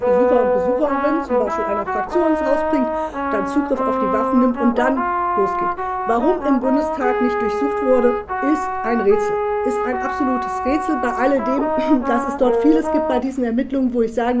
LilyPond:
\new Staff \with { instrumentName = "trombone" } { \time 4/4 \tempo 4 = 145 b2 cis'4 b8 e'8~ | e'8 fis'8 dis'2~ dis'8 cis'8~ | cis'4 c'2 cis'8 dis'8 | f'2 fis'4 dis'8 cis'8 |
dis'4 gis'2. | fis'2 gis'2 | fis'2.~ fis'8 e'8 | dis'4 cis'4 ais4 dis'4 | }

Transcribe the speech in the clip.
Besucher und Besucherin zum Beispiel einer Fraktion ins Haus bringt, dann Zugriff auf die Waffen nimmt und dann losgeht. Warum im Bundestag nicht durchsucht wurde, ist ein Rätsel ist ein absolutes Rätsel bei alledem, dass es dort vieles gibt bei diesen Ermittlungen, wo ich sagen